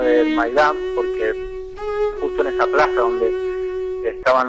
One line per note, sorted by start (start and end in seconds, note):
0.01 0.43 D#4
0.43 1.74 F#4
1.76 2.16 G#4
2.16 4.23 F#4